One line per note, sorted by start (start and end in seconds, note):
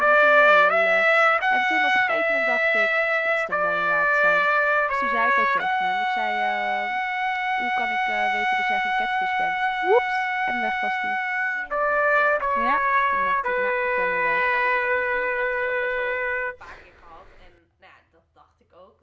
0.00 0.69 D5
0.69 1.39 E5
1.41 2.09 F#5
2.09 3.48 E5
3.50 4.89 D5
4.89 5.58 C#5
5.59 11.69 F#5
11.70 12.40 D5
12.40 13.44 C#5
13.44 16.58 B4